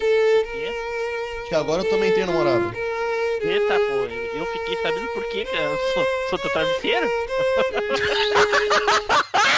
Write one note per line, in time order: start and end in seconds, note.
0.00 0.43 A4
0.43 1.80 A#4
1.81 2.26 A4
2.27 2.72 F4
2.74 3.40 A#4
3.40 4.08 G#4
4.09 5.44 A#4
5.44 6.35 C5
6.36 6.57 C#5
6.57 6.80 C5
6.82 7.27 A#4
7.28 7.71 C5
7.71 9.07 G#4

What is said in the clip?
O quê? Que agora eu também tenho namorada. Eita, pô, eu fiquei sabendo por quê, cara. Eu sou, sou teu travesseiro?